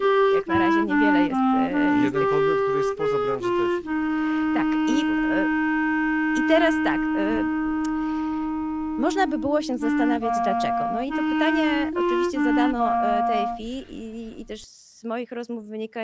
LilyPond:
\new Staff \with { instrumentName = "clarinet" } { \time 4/4 \tempo 4 = 141 g'4 e'4 d'4 c'4 | d'4 g'2 gis'4 | f'4 dis'2.~ | dis'1~ |
dis'1~ | dis'2. d'4 | ais2 dis'2 | f'4 d'4 ais2 | }